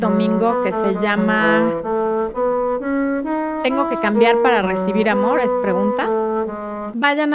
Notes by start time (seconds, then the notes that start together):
0.01 F#3
0.46 B3
0.70 A3
0.94 G#3
1.15 F#3
1.38 E3
1.83 A3
2.33 B3
2.79 C#4
3.23 D#4
3.68 E4
4.13 A#3
4.61 F#3
5.09 B3
6.01 A3
6.46 G#3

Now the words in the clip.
domingo que se llama ¿Tengo que cambiar para recibir amor? Es pregunta. Vayan